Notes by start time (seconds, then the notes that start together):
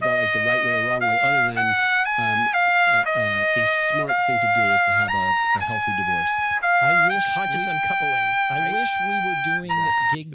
0.01 D#5
1.00 F5
1.55 F#5
2.05 G#5
2.53 F5
3.05 D#5
4.07 F5
5.08 A#5
5.59 G#5
6.62 F5
7.09 G5
9.68 A#5